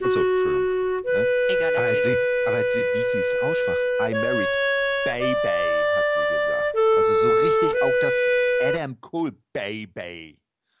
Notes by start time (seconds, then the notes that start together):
0.00 F#4
1.03 B4
4.11 C#5
5.19 D5
6.73 A4
7.73 B4